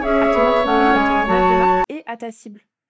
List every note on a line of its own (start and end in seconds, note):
0.00 0.33 C#4
0.00 0.62 G#4
0.00 1.84 C#5
0.00 0.65 E5
0.33 0.64 B3
0.62 0.94 A3
0.62 1.24 C#4
0.62 0.94 F#5
0.94 1.25 G#3
0.94 1.25 G#5
1.26 1.84 F#3
1.26 1.84 F#4
1.26 1.84 A5